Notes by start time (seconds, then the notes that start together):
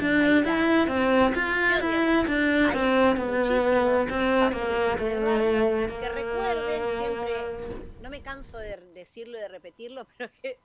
0.00 D4
0.44 E4
0.87 C4
1.34 F4
1.80 E4
2.27 D4
2.73 C4
3.16 B3
4.09 C4
4.52 A#3
4.98 A3
5.88 A#3